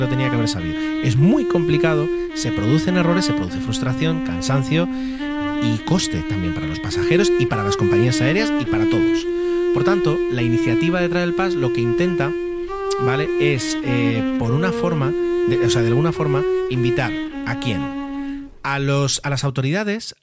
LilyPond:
\new Staff \with { instrumentName = "viola" } { \time 4/4 \tempo 4 = 104 d'4 dis'4 f'2 | dis'4 d'4 c'2~ | c'4 d'4 dis'2 | f'4 g'8 f'8 dis'8 d'8 e'4 |
f'2 e'4 f'4~ | f'2 g'4 f'8 dis'8 | cis'8 c'8 ais4 f'2 | fis'4 f'8 dis'8 cis'2 | }